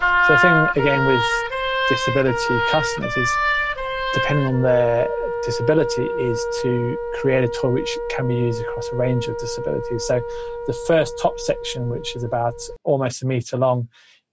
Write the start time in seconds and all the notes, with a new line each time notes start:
0.00 F4
0.77 A#4
1.50 C5
2.26 A#4
3.01 D5
3.76 C5
4.50 A#4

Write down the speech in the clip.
So the thing again with disability customers is depending on their disability is to create a toy which can be used across a range of disabilities. So the first top section, which is about almost a meter long,